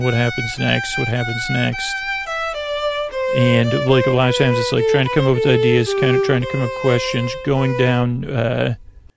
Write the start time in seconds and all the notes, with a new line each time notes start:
0.00 F#5
0.57 G5
1.16 F#5
1.72 G5
2.26 E5
2.54 D5
3.11 C5
3.63 D5
3.88 C5
4.21 B4
4.75 A4
5.04 B4
5.17 C5
5.34 A4
5.85 G4
6.40 C5
7.55 B4